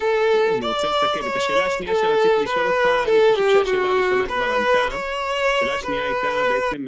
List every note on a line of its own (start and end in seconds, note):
0.00 0.61 A4
0.61 1.20 D5
1.20 1.81 C#5
1.86 2.45 A4
2.45 3.05 B4
3.05 3.35 A4
3.35 3.65 G4
3.65 4.26 F#4
4.29 4.90 B4
4.90 5.82 C#5
5.83 6.74 B4